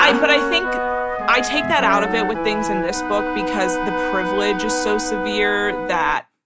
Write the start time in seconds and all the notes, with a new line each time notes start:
0.00 A#3 C#4 F#4 C#5
0.61 B3 D#5
1.18 G#3 G#4
1.49 E5
1.75 F#3 C#4 A4
2.03 D#4 F#5
2.31 E3 E4 B4 G#5
2.86 B3 D#4 F#5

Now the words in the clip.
i but i think i take that out of it with things in this book because the privilege is so severe that